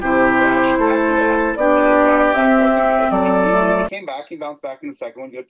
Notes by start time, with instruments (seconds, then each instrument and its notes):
0.00 bassoon C3, clarinet E4, oboe G4, flute C5
0.77 bassoon A3, oboe A4
1.55 bassoon B3, clarinet D4, oboe G4, flute D5
2.33 bassoon C4, clarinet C4, flute E5
3.10 bassoon F#3, oboe A4, flute D5
3.49 clarinet A3